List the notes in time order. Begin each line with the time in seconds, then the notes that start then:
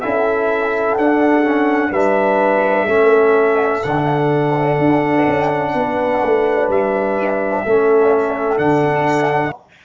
0.00 C#4 E4 A4 E5
0.97 D4 F#5
1.43 C#4
1.90 G3 D4 B4 E5
2.86 A3 C#4 A4
3.83 D3 D4 F#5
4.78 D4
5.27 C#4
5.74 B3 B4
6.22 A3
6.68 G3 E5
7.64 A3 C#4 A4
8.56 D3 D4 F#5